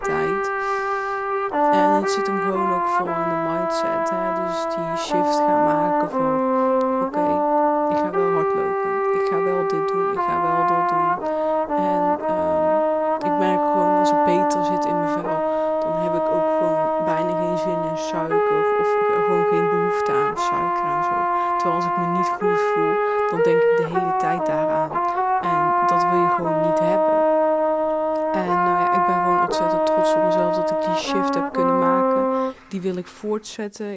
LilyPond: \new Staff \with { instrumentName = "trombone" } { \time 4/4 \tempo 4 = 59 g'4. d'8 g'8 f'8 e'4~ | e'4 d'4 c'4 d'4 | g'2 f'4 dis'8 d'8 | dis'4 d'2 dis'4~ |
dis'2 gis'2 | f'2 gis'4 ais'8 fis'8 | dis'8 f'16 fis'16 f'4 dis'2 | f'4 dis'4. cis'8 c'4 | }